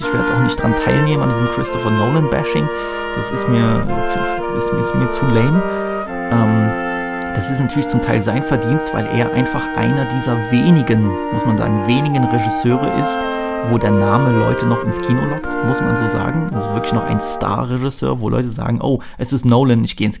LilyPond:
<<
  \new Staff \with { instrumentName = "flute" } { \time 4/4 \tempo 4 = 109 ais'4. c''8 d''4 c''4 | d''2 dis''4 f''4 | d''2 dis''4 f''4~ | f''2. g''4~ |
g''1 | ais''4 gis''4 g''4 f''4 | dis''4 d''4 c''2 | ais'2 g'2 | }
  \new Staff \with { instrumentName = "oboe" } { \time 4/4 f'4 g'8 a'8 ais'4 c''4 | ais'2. c''4 | ais'2. a'4~ | a'2 ais'2~ |
ais'1~ | ais'2. c''4~ | c''4 ais'2 a'4 | f'2 dis'2 | }
  \new Staff \with { instrumentName = "clarinet" } { \time 4/4 d'4 dis'4 f'2~ | f'2 g'4 f'4~ | f'2 g'4 c'4~ | c'2 d'4 dis'4~ |
dis'1 | f'8 dis'8 f'4 dis'4 c'4~ | c'4 f'4 g'4 f'8 dis'8 | d'2 ais2 | }
  \new Staff \with { instrumentName = "bassoon" } { \time 4/4 ais4 dis4 ais4 a4 | ais4 gis4 g4 a4 | ais4 a4 g4 f4~ | f2 ais4 dis4~ |
dis2. dis'4 | d'2 dis'4 a4~ | a4 ais4 dis4 f4 | ais,2 dis2 | }
>>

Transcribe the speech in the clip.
Ich werde auch nicht dran teilnehmen an diesem Christopher Nolan-Bashing. Das ist mir, ist, ist mir zu lame. Ähm, das ist natürlich zum Teil sein Verdienst, weil er einfach einer dieser wenigen, muss man sagen, wenigen Regisseure ist, wo der Name Leute noch ins Kino lockt, muss man so sagen. Also wirklich noch ein Star-Regisseur, wo Leute sagen, oh, es ist Nolan, ich gehe ins